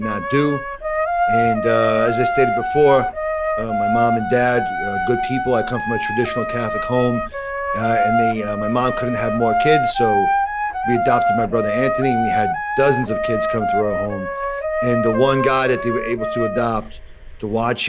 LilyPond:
\new Staff \with { instrumentName = "flute" } { \time 4/4 \tempo 4 = 115 cis''4. dis''8 f''4 dis''4 | f''4 fis''4 dis''4 f''4 | fis''2. gis''4 | dis''2 cis''4 f''4 |
dis''2 f''4 g''4 | gis''8 fis''16 g''16 f''4 dis''4 fis''4 | gis''4 dis''4 f''8 dis''8 cis''4 | dis''4 c''4 cis''4 dis''4 | }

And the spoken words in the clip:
not do. And uh, as I stated before, uh, my mom and dad, uh, good people. I come from a traditional Catholic home, uh, and they, my mom couldn't have more kids, so we adopted my brother Anthony, and we had dozens of kids come through our home and the one guy that they were able to adopt to watch